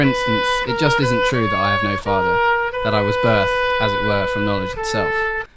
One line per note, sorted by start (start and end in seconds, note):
0.02 0.67 B4
0.67 1.01 A#4
1.01 1.32 B4
1.32 2.01 C#5
2.05 2.72 A#4
2.72 4.76 B4
4.76 5.44 A4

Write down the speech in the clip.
instance, it just isn't true that I have no father, that I was birthed, as it were, from knowledge itself,